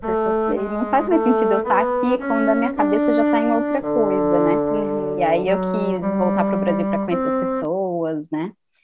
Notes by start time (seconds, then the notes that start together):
0.02 A3
0.55 G#3
1.09 A3
1.63 B3
2.18 C#4
2.76 D4
3.81 D3
5.45 F#3
6.00 G3
7.09 C4